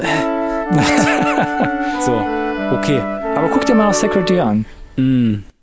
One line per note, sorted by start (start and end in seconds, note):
0.00 0.64 C#4
0.00 0.64 E4
0.00 1.92 A4
0.00 0.64 E5
0.64 1.58 D4
0.64 3.19 D4
0.64 2.55 F#5
1.58 1.90 C#4
1.92 2.23 B3
1.92 3.20 B4
2.23 2.55 A3
2.55 3.20 G3
2.55 3.51 E5
3.19 3.82 A3
3.19 3.83 C#4
3.19 4.49 A4
3.51 4.47 D5
3.82 4.45 D3
3.82 4.50 F#4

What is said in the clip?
äh, so, okay. Aber guck dir mal noch Sacred Deer an. Mm,